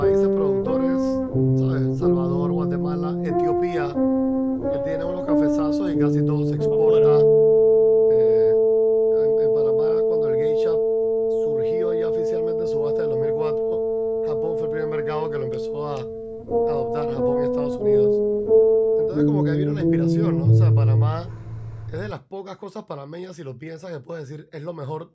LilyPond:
\new Staff \with { instrumentName = "tuba" } { \time 4/4 \tempo 4 = 91 g4 c'4 c4 f4~ | f4 f'4 c'4 cis'4 | d'4 d4 a2~ | a1~ |
a1~ | a1~ | a4 ais4 b4 gis4 | a4 d4 e4 a,4 | }